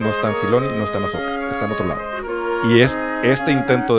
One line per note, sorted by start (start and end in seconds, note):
0.00 0.28 G#3
0.00 2.10 G#4
0.00 0.24 C5
0.00 1.12 D#5
0.24 0.56 A#3
0.24 0.52 C#5
0.56 0.83 C4
0.56 1.39 D#5
0.83 1.11 G#3
1.12 1.69 C#4
1.12 1.67 F5
1.39 1.96 C#5
1.67 2.25 G#3
1.67 2.23 D#5
1.98 2.22 C5
2.12 2.26 F#4
2.22 2.78 A#3
2.22 2.82 F4
2.22 2.78 A#4
2.22 2.80 C#5
2.78 3.34 C4
2.78 3.34 D#4
2.78 3.90 G#4
2.78 3.36 D#5
3.34 3.62 C#4
3.34 3.90 C#4
3.34 3.64 F5
3.63 3.90 D#4
3.63 3.90 F#5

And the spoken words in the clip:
no está en Filoni, no está en Ahsoka, está en otro lado. Y este intento